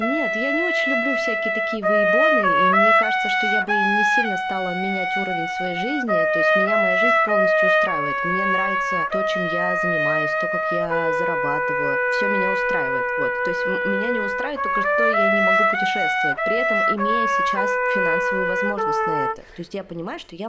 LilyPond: \new Staff \with { instrumentName = "trumpet" } { \time 4/4 \tempo 4 = 99 e''2. dis''4 | cis''8 e''8 fis''4 gis''4 fis''4~ | fis''2 dis''4 e''4 | dis''4 cis''2 dis''4~ |
dis''2 b'2~ | b'1 | cis''8 d''8 e''4 fis''4 e''4 | cis''4 b'2 a'4 | }